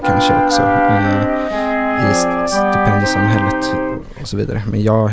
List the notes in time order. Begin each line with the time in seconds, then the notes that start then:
0.00 B3 D4 F4 G5
0.50 G4 F5
1.01 C4 D#5
1.49 G#3 C4 G#4
2.00 F3 D5
2.49 G3 B3 G4
3.00 C3 D#4 C5